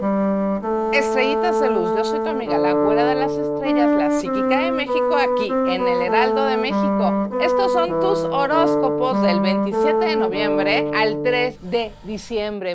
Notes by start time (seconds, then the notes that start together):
0.00 G3
0.61 A3
2.44 D3
3.63 D4
4.23 C4
4.85 B3
5.48 C4
5.77 B3
6.06 A3
6.68 G3
7.29 B3
7.87 E3
8.49 D3
9.10 G3
9.70 A3
10.30 D3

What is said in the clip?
Estrellitas de luz, yo soy tu amiga, la güera de las estrellas, la psíquica de México, aquí en el Heraldo de México. Estos son tus horóscopos del 27 de noviembre al 3 de diciembre.